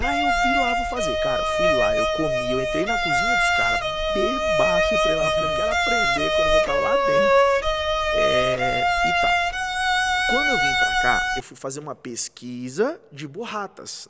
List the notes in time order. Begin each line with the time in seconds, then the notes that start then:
0.01 F5
0.96 D#5
2.86 F5
3.81 D#5
5.71 F5
6.17 D#5
6.67 C#5
7.62 D#5
8.58 F5
9.52 F#5